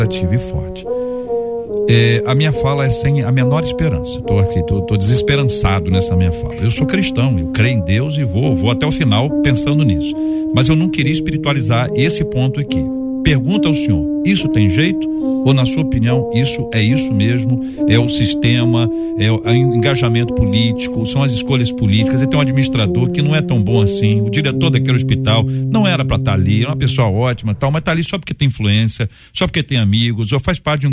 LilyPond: \new Staff \with { instrumentName = "tuba" } { \time 4/4 \tempo 4 = 71 fis4 b8 ais8 gis4 ais4 | b4 ais4 gis4 ais4 | c'4 cis'4 c'4 d'4 | dis'4 dis4 gis4 c'4 |
d'4 dis'4 c'4 ais4 | c'4 d'4 e'4 f'4 | b2 c'4 f4 | g4 c2. | }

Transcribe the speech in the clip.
ativa e forte. É, a minha fala é sem a menor esperança. Estou aqui, estou desesperançado nessa minha fala. Eu sou cristão, eu creio em Deus e vou, vou até o final pensando nisso. Mas eu não queria espiritualizar esse ponto aqui. Pergunta ao senhor: isso tem jeito? Ou, na sua opinião, isso é isso mesmo? É o sistema, é o en- engajamento político, são as escolhas políticas. E tem um administrador que não é tão bom assim. O diretor daquele hospital não era para estar ali, é uma pessoa ótima, tal, mas está ali só porque tem influência, só porque tem amigos, ou faz parte de um